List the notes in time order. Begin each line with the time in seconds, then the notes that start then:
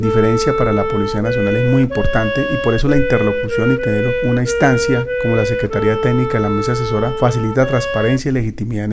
0.00 A4
1.22 B4
1.89 C#5
2.86 B4
3.48 A#4
3.78 B4
4.44 A#4
5.05 B4
5.68 A4
7.58 C#5